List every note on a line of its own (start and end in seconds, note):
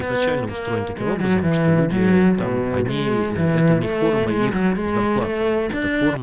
0.00 0.48 B3
0.48 0.96 A#3
0.97 1.20 G#3
1.20 1.42 F#3
1.42 1.90 E3
1.91 2.38 F#3
2.38 2.85 B2
2.88 3.35 G#3
3.36 3.82 E3
3.82 4.28 A3
4.28 4.52 G#3
4.53 4.76 F#3
4.76 5.22 G#3
5.22 5.69 A3
5.73 6.17 D4